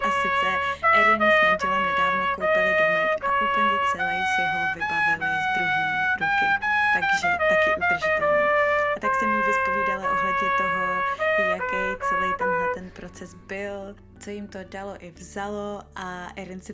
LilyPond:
\new Staff \with { instrumentName = "trumpet" } { \time 4/4 \tempo 4 = 150 cis''2 e''4 dis''4 | cis''2 dis''2 | cis''2 fis''2 | gis''4 fis''2~ fis''8 g''8~ |
g''8 gis''4 g''8 f''8 dis''4 f''8 | dis''8 d''2 c''4.~ | c''4 cis''2. | dis''4 b'4 cis''4 b'4 | }